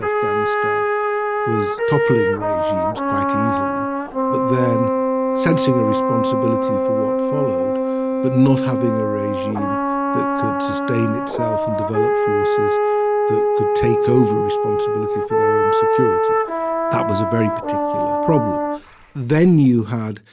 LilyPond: \new Staff \with { instrumentName = "trombone" } { \time 4/4 \tempo 4 = 102 gis'2. ais'4 | dis'4 cis'2 c'4~ | c'1~ | c'1~ |
c'16 cis'2. dis'8.~ | dis'16 gis'2.~ gis'8.~ | gis'2 a'2 | e'2 d'2 | }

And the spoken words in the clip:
Afghanistan was toppling regimes quite easily, but then sensing a responsibility for what followed but not having a regime that could sustain itself and develop forces that could take over responsibility for their own security. That was a very particular problem. Then you had